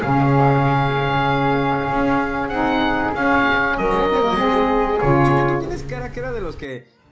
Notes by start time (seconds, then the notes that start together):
0.00 C#3 C#4 G#4 F5
1.90 C#4
2.48 C4 D#4 F#5
3.14 C#4 F5
3.77 F#3 A#4 D#5
4.10 C4
4.20 A#3
4.35 G#3 C4 G#4
4.99 C#3 F4 C#5